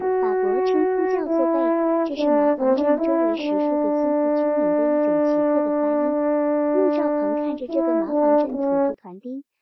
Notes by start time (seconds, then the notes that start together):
0.00 F#4
1.25 E4
2.16 D4
2.58 C4
2.76 D4
2.98 E4
3.38 D4
7.68 E4
8.06 D4
8.51 C#4